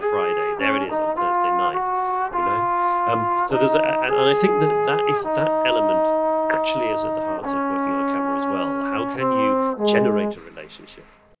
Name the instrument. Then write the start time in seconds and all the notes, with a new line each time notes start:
trombone
0.00 G#4
0.58 C#4
0.90 D#4
1.16 F4
1.73 F#4
2.32 F4
3.51 D#4
4.08 G#4
5.23 D#4
7.44 C#4
9.18 C4
9.76 G#3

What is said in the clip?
Friday. There it is on Thursday night. You know, um, so there's, a, and I think that that if that element actually is at the heart of working on camera as well. How can you generate a relationship